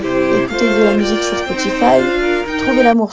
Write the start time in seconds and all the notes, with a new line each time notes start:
0.00 C3 E4 G4 C5
0.47 A3 F4 C5 F5
0.98 A#3 D5 G5
1.45 C4 D#4 C5
1.95 D4 F4 F5
2.21 A#4
2.46 D#4 G5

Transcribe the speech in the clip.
écouter de la musique sur Spotify, trouver l'amour